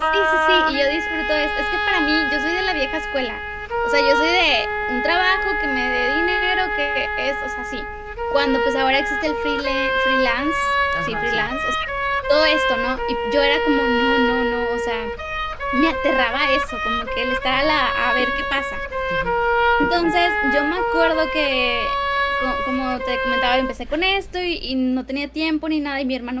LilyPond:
\new Staff \with { instrumentName = "oboe" } { \time 4/4 \tempo 4 = 81 dis'4 gis'2.~ | gis'4 ais'4 gis'2~ | gis'2. ais'4 | gis'8 ais'8 c''4 cis''4 gis'8 dis''8 |
cis''8 c''4 ais'2~ ais'8~ | ais'8 dis''8 cis''8 c''8 cis''8 dis''8 c''8 cis''8~ | cis''4. c''8 ais'4 gis'4 | ais'8 c''8 cis''2 c''4 | }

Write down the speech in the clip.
Sí, sí, sí, y yo disfruto esto. Es que para mí, yo soy de la vieja escuela. O sea, yo soy de un trabajo que me dé dinero, que es, o sea, sí. Cuando pues ahora existe el freelance, sí, freelance, o sea, todo esto, ¿no? Y yo era como, no, no, no, o sea, me aterraba eso, como que el estar a, la, a ver qué pasa. Entonces, yo me acuerdo que, como te comentaba, empecé con esto y, no tenía tiempo ni nada y mi hermano